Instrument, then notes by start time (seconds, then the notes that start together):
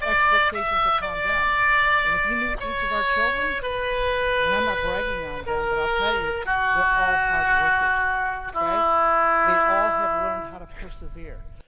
oboe
0.00 D5
0.54 E5
1.01 D5
2.60 C#5
3.62 B4
5.46 A#4
6.45 F#4
8.53 E4